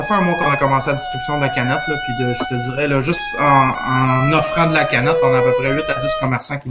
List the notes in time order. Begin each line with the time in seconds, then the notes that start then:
0.00 G#5
0.64 F#5
3.11 G#5
3.74 F#5
4.06 E5
4.35 D#5
5.02 B4
5.65 D#5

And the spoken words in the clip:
Ça fait un mois qu'on a commencé la distribution de la canette, là. Puis de, je te dirais, là, juste en, en offrant de la canette, on a à peu près 8 à 10 commerçants qui